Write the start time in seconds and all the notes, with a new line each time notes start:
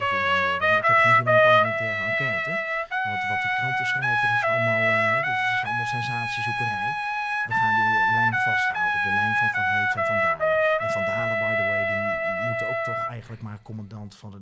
0.00 C#5
0.60 D#5
0.82 E5
1.26 D#5
1.64 E5
2.90 F#5
4.01 G#5
4.42 E5
5.23 F#5
5.64 G#5
7.49 A5
8.32 F#5
8.73 G#5
9.53 F#5
9.96 E5
10.39 D#5
10.79 E5